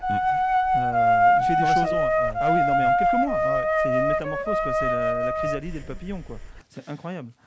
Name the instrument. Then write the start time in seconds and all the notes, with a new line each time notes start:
flute
0.00 F#5
0.92 F5
1.39 F#5
1.84 D#5
2.34 F5
3.27 D#5
4.23 C#5
4.44 D#5